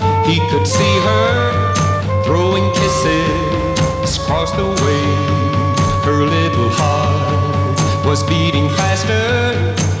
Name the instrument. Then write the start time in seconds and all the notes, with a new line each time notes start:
saxophone
0.00 A4
0.35 A#4
0.68 C5
1.34 D5
2.07 C5
4.14 C#5